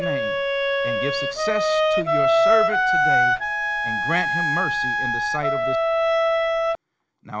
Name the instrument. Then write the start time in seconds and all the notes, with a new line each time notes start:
clarinet
0.00 C#5
1.35 D#5
2.05 E5
2.71 F#5
3.38 G#5
5.41 E5